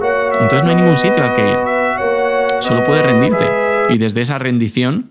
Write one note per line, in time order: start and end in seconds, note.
0.00 0.63 A#3
0.00 3.30 F#4
0.00 0.66 C#5
0.00 0.31 F#5
0.31 0.64 E5
0.63 1.95 B3
0.63 1.95 B4
0.63 1.65 D#5
1.65 1.97 E5
1.95 2.63 A#3
1.95 2.61 C#5
1.95 2.63 F#5
2.62 3.29 B3
2.62 3.94 B4
2.62 3.29 D#5
3.30 3.94 G#3
3.30 3.94 G#4
3.30 3.94 E5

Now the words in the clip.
Entonces no hay ningún sitio al que ir. Solo puedes rendirte. Y desde esa rendición